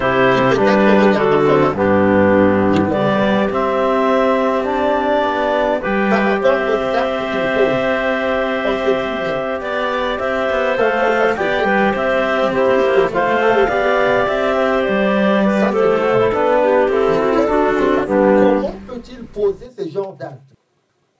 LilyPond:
<<
  \new Staff \with { instrumentName = "clarinet" } { \time 4/4 \tempo 4 = 103 c''4 b'4 a'4 g'4~ | g'4 d''4 e''2 | d''2 g''4 e''4~ | e''1~ |
e''8 d''4 e''4 f''4 g''8~ | g''8 e''4 c''4 f''4.~ | f''8 e''4 d''4. c''4 | b'4 a'2 g'4 | }
  \new Staff \with { instrumentName = "clarinet" } { \time 4/4 g'2 fis'4 d'4~ | d'4 g'2.~ | g'2 b'4 c''4~ | c''1~ |
c''8 d''4 c''2 d''8 | b'8 c''4 g'4 c''4 d''8~ | d''4 c''4. b'8 a'4~ | a'8 g'4 fis'16 e'16 fis'4 d'4 | }
  \new Staff \with { instrumentName = "trombone" } { \time 4/4 e'4 d'4. c'8 b4~ | b2 c'2 | d'2 g'2~ | g'1~ |
g'2~ g'8 a'4 g'8~ | g'4. e'4 f'8 a'8 g'8~ | g'2.~ g'8 fis'16 e'16 | d'4 e'4 d'8 c'8 b4 | }
  \new Staff \with { instrumentName = "cello" } { \time 4/4 c4 g4 d4 g,4~ | g,4 g4 c'2~ | c'4 b4 g4 c'4~ | c'1~ |
c'8 b4 c'8 b8 a4 b8 | g8 c'4. ais8 a4 b8~ | b8 c'4 g4. a4 | b4 c'4 d'4 g4 | }
>>